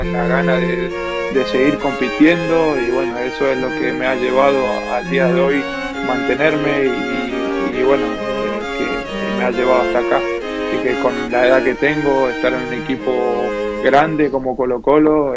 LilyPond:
<<
  \new Staff \with { instrumentName = "violin" } { \time 4/4 \tempo 4 = 134 c''2 cis''4 dis''4 | f''8 g''8 gis''2 g''4~ | g''4 gis''2.~ | gis''16 fis''4 f''4 dis''4 f''8.~ |
f''16 dis''8 cis''8 dis''2 f''8.~ | f''16 dis''4 f''4 cis''4 dis''8.~ | dis''16 f''8 fis''8 gis''4 g''4.~ g''16~ | g''4 c''2. | }
  \new Staff \with { instrumentName = "violin" } { \time 4/4 a'2 ais'4 c''4 | cis''4 c''4 ais'2~ | ais'4 c''2~ c''16 cis''8.~ | cis''4~ cis''16 gis'2~ gis'8.~ |
gis'16 g'4 gis'4 c''4 cis''8.~ | cis''4~ cis''16 c''4 ais'4 gis'8.~ | gis'4~ gis'16 ais'2~ ais'8.~ | ais'4 gis'2. | }
  \new Staff \with { instrumentName = "viola" } { \time 4/4 f'2. gis'4~ | gis'2 f'4 dis'4~ | dis'2.~ dis'16 f'8.~ | f'16 cis'2 dis'4 cis'8 c'16~ |
c'16 cis'4 dis'4 gis'4.~ gis'16~ | gis'16 ais'4 f'2 dis'8.~ | dis'16 cis'8 dis'8 f'4 dis'4.~ dis'16~ | dis'1 | }
  \new Staff \with { instrumentName = "cello" } { \time 4/4 f2 ais4 gis4 | cis'8 dis'8 f'8 c'8 cis'8 ais8 dis'4 | dis4 gis2~ gis16 f8.~ | f16 ais8 c'8 cis'4 c'4 cis'8.~ |
cis'16 ais4 c'4 gis4 cis'8.~ | cis'16 g4 a4 ais4 c'8.~ | c'16 cis'4 d'4 dis'4.~ dis'16 | dis4 gis2. | }
>>